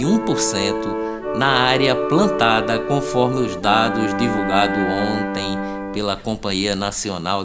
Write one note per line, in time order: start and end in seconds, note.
0.00 1.22 A3
0.00 1.19 E4
0.00 3.60 A4
0.00 1.22 C#5
1.19 3.62 D3
1.19 3.58 F#4
1.19 3.62 D5
3.60 6.03 G3
3.60 6.03 D4
3.60 6.00 G4
3.60 6.02 B4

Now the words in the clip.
1% na área plantada, conforme os dados divulgados ontem pela Companhia Nacional